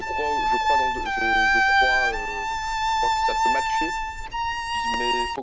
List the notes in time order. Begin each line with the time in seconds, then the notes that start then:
0.00 A5
1.05 G5
2.12 A5
4.31 A#5